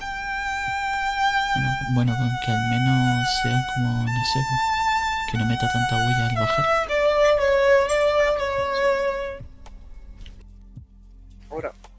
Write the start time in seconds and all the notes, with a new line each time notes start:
0.00 G5
2.07 F#5
4.06 A5
5.34 F#5
6.35 E5
6.89 D5
7.39 C#5
7.88 D5
8.38 C#5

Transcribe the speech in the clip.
Bueno, bueno, con que al menos sea como, no sé, po, que no meta tanta bulla al bajar. Ah, sí, sí. Ahora,